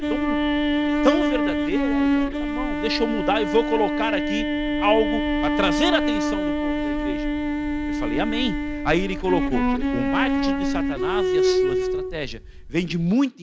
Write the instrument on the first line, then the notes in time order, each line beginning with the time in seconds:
viola
0.00 D4
1.71 C#4
2.32 D4
9.26 C#4
9.51 B3
9.80 C#4
10.96 F#4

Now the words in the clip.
tão, tão verdadeira. Aí ele, tá bom, deixa eu mudar e vou colocar aqui algo para trazer a atenção do povo da igreja. Eu falei, amém. Aí ele colocou: o marketing de Satanás e as suas estratégias. Vem de muito